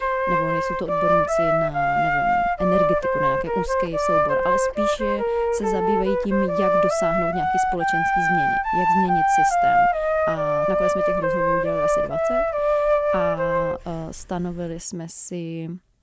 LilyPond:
\new Staff \with { instrumentName = "flute" } { \time 4/4 \tempo 4 = 139 c''2 d''4 e''4 | f''2 d''4 c''4 | ais'8 c''8 d''4 c''4 d''8 c''8 | ais'4 a'4 b'8 c''8 d''4 |
e''4 fis''4 g''2 | a''4 g''4 f''4 dis''4 | d''2 c''4 d''4 | e''4 d''2 c''4 | }